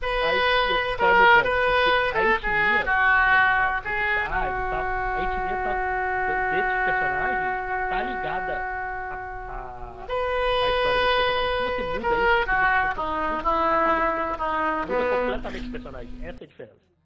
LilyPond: \new Staff \with { instrumentName = "oboe" } { \time 4/4 \tempo 4 = 125 b'2 ais'4 b'4~ | b'8 a'8 gis'4 fis'2 | gis'4 fis'2.~ | fis'1~ |
fis'1~ | fis'4 b'2.~ | b'4 ais'4 fis'4 dis'4 | e'2 dis'4 b4 | }